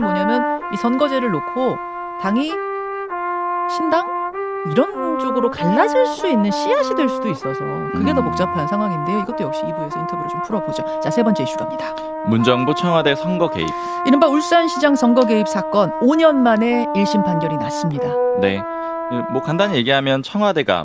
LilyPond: \new Staff \with { instrumentName = "trombone" } { \time 4/4 \tempo 4 = 97 d'4 f'2. | g'4 f'2 g'4 | c'4 d'4 dis'8 d'8 c'4 | g'4 f'2 dis'4 |
f'4 dis'2. | f'4 dis'4 f'2 | dis'2 e'4 d'4~ | d'4 b4 e'2 | }